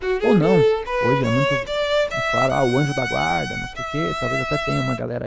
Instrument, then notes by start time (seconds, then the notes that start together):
violin
0.02 F#4
0.20 G#4
0.41 A4
0.86 B4
1.23 C#5
1.66 D5
2.10 E5
2.49 F#5
3.75 E5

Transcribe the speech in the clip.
ou não. Hoje é muito claro, ah, o anjo da guarda, não sei o quê, talvez até tenha uma galera